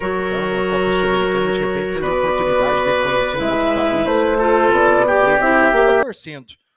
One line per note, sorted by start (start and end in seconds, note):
0.00 2.01 F#3
0.00 3.36 F#4
0.00 2.01 A#4
0.00 1.99 C#5
2.01 3.35 B3
2.01 4.37 B4
2.01 3.37 D5
3.36 4.05 G#3
3.36 4.37 E4
3.36 4.05 E5
4.05 4.70 A3
4.05 4.72 C5
4.38 5.07 F4
4.38 5.05 A4
4.70 5.37 B3
4.70 5.40 D5
5.06 6.03 G4
5.06 5.41 G4
5.40 5.72 C4
5.40 5.73 E4
5.40 6.03 E5
5.72 6.03 A#3
5.72 6.03 G4